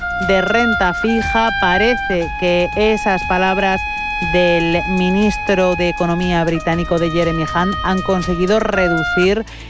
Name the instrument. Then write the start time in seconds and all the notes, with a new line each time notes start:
oboe
0.00 F5
1.07 G5
2.19 G#5
6.54 D#5
8.72 F5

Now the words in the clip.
de renta fija. Parece que esas palabras del ministro de Economía británico de Jeremy Hunt han conseguido reducir